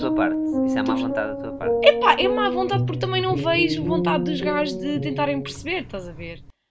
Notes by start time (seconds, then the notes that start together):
0.00 D#4
0.52 C4
1.06 C#4
1.62 A#3
2.20 B3
2.72 B2
3.30 C#3
3.54 D#3
3.84 F3
4.39 F#3
4.94 C#3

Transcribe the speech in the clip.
tua parte. Isso é má Tu- vontade da tua parte. Epá, é má vontade porque também não vejo vontade dos gajos de tentarem perceber, estás a ver?